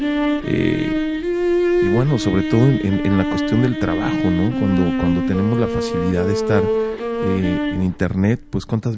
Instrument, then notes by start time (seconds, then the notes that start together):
viola
0.00 D4
0.43 D#4
1.22 F4
2.05 D#4
2.89 D4
3.71 D#4
4.50 C4
5.32 A#3
6.14 A3
6.99 A#3
7.42 D4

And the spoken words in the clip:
Eh, y bueno, sobre todo en, en, la cuestión del trabajo, ¿no? Cuando, cuando tenemos la facilidad de estar eh, en Internet, pues cuántas